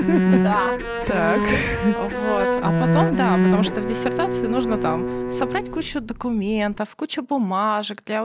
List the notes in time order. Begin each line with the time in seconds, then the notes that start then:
0.00 F#3
0.53 B3
0.80 A#3
1.06 G#3
1.58 A#3
2.12 B3
2.62 E3
3.12 F#3
3.70 B2